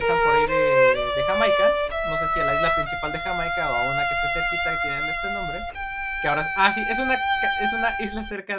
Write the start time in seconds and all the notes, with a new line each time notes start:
0.00 A#4
0.47 C5
0.94 D5
1.90 E5
2.86 F5
5.74 G5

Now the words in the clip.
están por ahí de, Jamaica. No sé si la isla principal de Jamaica o a una que esté cerquita que tienen este nombre. Que ahora, ah, sí, es una, es una isla cerca